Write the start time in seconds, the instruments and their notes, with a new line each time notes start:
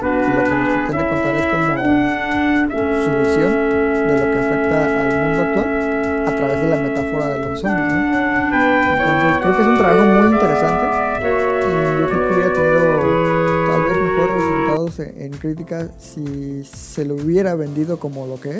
0.00 tuba B3, clarinet D4, flute F#4, trumpet B4
0.48 flute G#4
0.90 tuba C#4, clarinet E4, flute A4, trumpet E5
1.76 tuba D4, trumpet F#5
1.83 clarinet D4
2.69 tuba A3, clarinet C#4, trumpet E5
7.63 tuba D4, clarinet D4, trumpet F#5
8.07 tuba C#4
8.50 tuba B3, flute B4, trumpet G5
8.98 clarinet E4, flute C#5
9.40 clarinet F#4, flute D5, trumpet F#5
9.85 tuba A3
10.29 tuba G#3, clarinet B3, trumpet E5
11.20 tuba A#3, clarinet F#4, flute C#5
12.09 tuba B3, trumpet D5
12.55 flute B4
12.97 tuba E3, clarinet G#4, trumpet C#5
13.89 tuba F#3, clarinet F#4, flute A#4
14.33 clarinet E4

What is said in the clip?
lo que nos pretende contar es como su visión de lo que afecta al mundo actual a través de la metáfora de los zombies, ¿no? Entonces creo que es un trabajo muy interesante y yo creo que hubiera tenido tal vez mejores resultados en, en crítica si se lo hubiera vendido como lo que